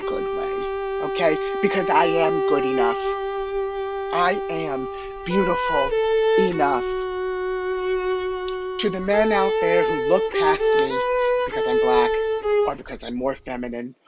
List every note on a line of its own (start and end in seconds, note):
0.00 5.29 G4
5.29 5.90 B4
5.90 6.51 A4
6.52 9.09 F#4
9.10 10.31 A4
10.32 10.59 G4
10.59 10.89 A4
10.89 11.50 B4
11.51 12.42 A4
12.42 12.72 G#4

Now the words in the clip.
good way, okay? Because I am good enough. I am beautiful enough. To the men out there who look past me because I'm black or because I'm more feminine